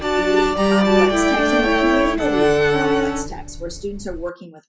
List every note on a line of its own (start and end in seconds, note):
0.00 0.56 D4
0.00 0.55 F#4
0.00 1.62 D5
0.00 0.56 A5
0.56 1.09 G3
0.56 0.83 G4
0.56 0.83 A#5
0.84 1.12 F#4
0.84 1.09 A5
1.09 2.18 A3
1.09 1.37 E4
1.09 2.17 G5
1.37 1.64 D4
1.63 2.18 E4
1.63 2.17 C#5
2.17 3.29 D3
2.17 2.72 D4
2.17 3.26 A4
2.17 3.25 F#5
2.72 3.26 C#4